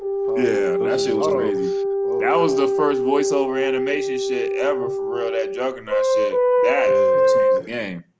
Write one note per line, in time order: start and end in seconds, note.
0.00 5.87 G4
5.87 6.31 C5
6.31 6.74 B4
6.74 7.61 C5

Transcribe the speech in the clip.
Pause. Yeah, that shit was Oh. crazy. Whoa. That was the first voiceover animation shit ever for real. That juggernaut shit. That Yeah. changed the game.